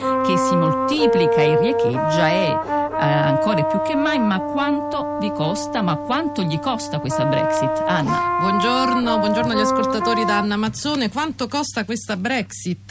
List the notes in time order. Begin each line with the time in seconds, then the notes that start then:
0.00 C4
0.96 A#3
1.93 D#4
2.66 D4
2.91 D#4
4.33 D4
7.09 D#4
8.07 F4
9.03 D#4
9.51 C4
9.99 F4